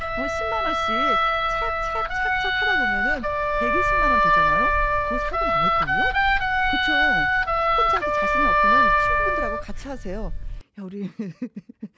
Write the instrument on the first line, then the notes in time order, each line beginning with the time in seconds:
oboe
0.00 E5
2.09 F#5
3.22 D5
5.32 E5
5.86 F#5
6.13 G5
6.40 F#5
7.46 E5
8.01 D5